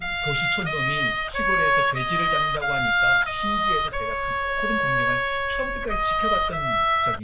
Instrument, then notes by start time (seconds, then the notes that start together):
oboe
0.00 F5
0.65 D#5
1.34 C#5
1.94 D#5
2.61 F5
3.25 D#5
3.92 C#5
5.89 D#5
6.51 E5